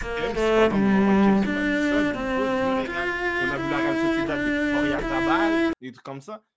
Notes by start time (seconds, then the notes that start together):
0.01 A#3
0.35 A3
0.71 G3
1.45 D4
2.14 C4
2.86 F4
3.56 E4
4.27 D4
5.02 E4